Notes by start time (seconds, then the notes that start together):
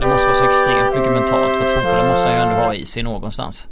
0.00 B3 G4 D5 G5
0.91 C4 C5 E5
1.82 F3 A4 F5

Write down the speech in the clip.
Det måste vara så extremt mycket mentalt. För att fotbollen måste han ju ändå ha i sig någonstans.